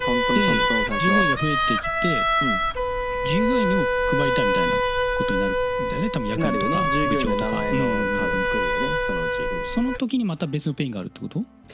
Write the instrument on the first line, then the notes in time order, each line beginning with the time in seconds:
oboe
0.00 B4
0.90 C#5
1.36 D#5
1.83 E5
2.75 B4
6.38 C#5
7.26 B4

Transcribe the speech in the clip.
本当ので本当の最初は。従業員が増えてきてうん。従業員にも配りたいみたいなことになるんだよね。多分役員とか部長とか。の名前のカード作るよね。そのうち。その時にまた別のペインがあるってこと？